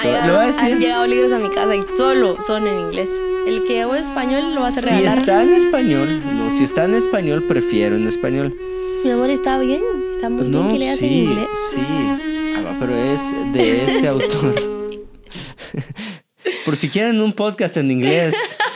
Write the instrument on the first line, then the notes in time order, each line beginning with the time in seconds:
viola
0.01 D4
0.70 E4
0.93 F#4
1.40 G4
1.88 F#4
2.35 G#4
2.94 F#4
3.85 C#4
4.81 C4
5.26 F4
5.73 D#4
6.21 C#4
6.69 F#4
7.17 F4
8.57 F#4
11.25 G#4
11.72 C#4
12.17 D#4
12.66 C#4
13.62 C4
14.07 G#3